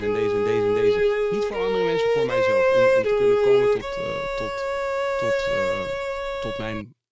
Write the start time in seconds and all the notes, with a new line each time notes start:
0.00 G#4
1.52 A#4
2.28 C5
3.03 G#4
3.81 C#5